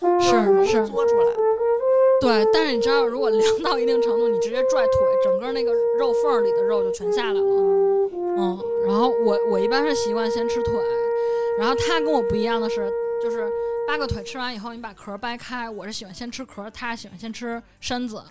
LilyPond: \new Staff \with { instrumentName = "horn" } { \time 4/4 \tempo 4 = 133 f'4 g'8 a'8 ais'4 a'8 ais'8 | c''4 a'4 ais'4 a'4 | ais'2 c''2 | ais'2.~ ais'8 gis'8 |
g'2 f'4 ais'4~ | ais'1~ | ais'1~ | ais'1 | }